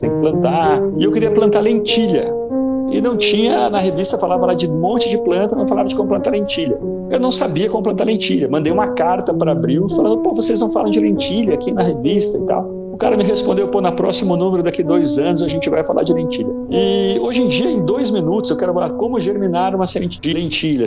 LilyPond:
\new Staff \with { instrumentName = "tuba" } { \time 4/4 \tempo 4 = 97 dis8 f8 g8 dis8 gis4 ais4 | c'4 gis4 cis'4 b4 | ais4 c'4 cis'4 fis4~ | fis2 b4 e4 |
e'4. dis'8 cis'8 b8 ais8 gis8 | fis4 b2 cis'4 | d'4 cis'4 b4 ais4 | b1 | }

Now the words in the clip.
tem que plantar. E eu queria plantar lentilha. E não tinha, na revista falava lá de um monte de planta, não falava de como plantar lentilha. Eu não sabia como plantar lentilha. Mandei uma carta para Abril falando, pô, vocês não falam de lentilha aqui na revista e tal. O cara me respondeu, pô, na próximo número, daqui dois anos, a gente vai falar de lentilha. E hoje em dia, em dois minutos, eu quero falar como germinar uma semente de lentilha.